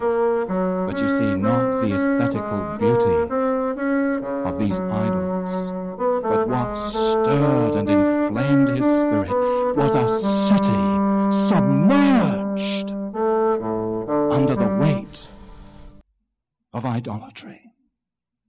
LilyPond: \new Staff \with { instrumentName = "bassoon" } { \time 4/4 \tempo 4 = 128 ais4 fis4 cis'4 c'4 | cis'4 gis4 ais4 c'4 | cis'4 cis4 fis2~ | fis8. b8 a8 gis4 a4 d16~ |
d8. d'4 cis'4 d'4 b16~ | b8. a4 g2~ g16~ | g1 | a4 a,4 d4 g4 | }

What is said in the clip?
But you see, not the aesthetical beauty of these idols. But what stirred and inflamed his spirit was a city submerged under the weight of idolatry.